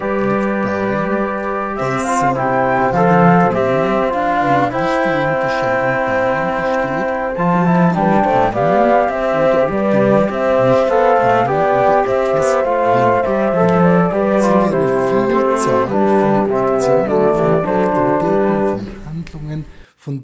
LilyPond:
<<
  \new Staff \with { instrumentName = "flute" } { \time 4/4 \tempo 4 = 102 d''2. e''8 f''8 | g''4 f''4 e''4 f''4 | g''1~ | g''8 a''4 g''4 f''4 e''8~ |
e''8 d''4 e''4 f''4 g''8~ | g''8 e''4 f''4 e''4 d''8~ | d''4 c''2 b'4 | e''4 d''4 c''4 b'4 | }
  \new Staff \with { instrumentName = "horn" } { \time 4/4 b'2. c''4~ | c''2.~ c''8 b'8 | c''1~ | c''4. b'8 c''8 d''4 c''8~ |
c''8 b'4 c''2 d''8~ | d''8 c''2.~ c''8 | b'4 g'4. fis'8 g'4~ | g'4 fis'8 g'8 a'8 fis'8 g'4 | }
  \new Staff \with { instrumentName = "trombone" } { \time 4/4 g'2.~ g'8 f'8 | e'4 a'4 g'4 f'4 | e'1~ | e'8 f'8 e'8 d'4 g'4.~ |
g'2~ g'8 a'4 g'8~ | g'4. f'4 g'8 a'4 | g'8 f'8 e'4 c'4 d'4 | c'8 b8 a4 d'2 | }
  \new Staff \with { instrumentName = "cello" } { \time 4/4 g2. c'4 | c4 f4 c'4 d'4 | e'4 c'2.~ | c'8 f4 g8 a8 b4 c'8~ |
c'8 g4 c'4 b8 a8 b8~ | b8 c'8 b8 a4 g8 f4 | g4 c4 a4 g4 | c4 d8 e8 fis8 d8 g4 | }
>>